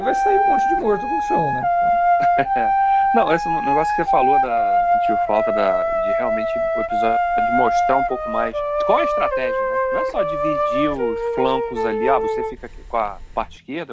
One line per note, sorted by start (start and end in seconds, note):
0.00 0.81 G5
0.83 1.62 G#5
1.62 2.43 F5
2.44 3.24 G5
3.24 4.05 G#5
4.05 4.46 G5
4.47 5.26 F5
5.26 6.88 E5
6.88 8.09 F5
8.09 8.49 D#5
8.52 9.30 D5
9.30 10.11 C5
10.14 10.95 D5
10.97 11.74 A#4
11.74 12.55 A4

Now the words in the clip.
vai sair um monte de morto do chão, né? Então, Não, esse negócio que você falou da. Sentiu falta da, de realmente o episódio de mostrar um pouco mais. Qual é a estratégia, né? Não é só dividir os flancos ali, ah, você fica aqui com a parte esquerda,